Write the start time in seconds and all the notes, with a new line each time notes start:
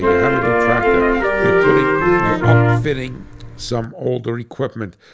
0.00 A3 C4 F4 C5
0.42 A#3 D5
0.80 A3 C4 F5
1.00 D#5
1.14 A#4 F5
1.20 G3 G4 D5
1.40 F3
1.60 D#3 C5
2.00 F3 F4 A4
2.22 D#4
2.39 A#2 D4 F4 A#4